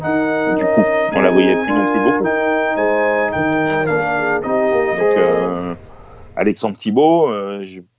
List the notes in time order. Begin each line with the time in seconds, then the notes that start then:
0.00 D#4 A#4 F#5
0.57 C#4 D#5
1.11 C4 G#4 G#5
1.66 D4 F4 A#4
2.22 D#4 G5
2.75 G#3 C5 G#5
3.31 D#3 A#4 G5
3.86 A#3 D4 F5
4.17 G#4
4.42 C4 D#4 G4 D#5
4.71 A#3
4.97 G#3 G#4 C5
5.26 A#3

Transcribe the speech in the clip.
Du coup, on la voyait plus non plus beaucoup. Ah bah oui. Donc, euh, Alexandre Thibault, euh,